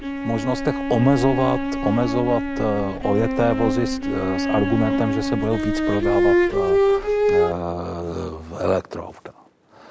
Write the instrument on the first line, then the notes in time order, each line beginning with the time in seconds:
viola
0.00 C#4
3.01 C4
4.01 C#4
5.50 D#4
6.01 F4
6.51 G4
7.02 G#4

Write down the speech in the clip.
možnostech omezovat, omezovat ojeté vozy s, s argumentem, že se budou víc prodávat elektroauta.